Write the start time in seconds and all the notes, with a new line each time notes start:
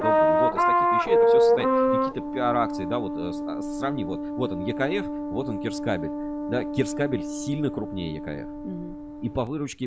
0.00 D#4
0.56 F4
1.06 A#3
1.60 C4
2.11 D4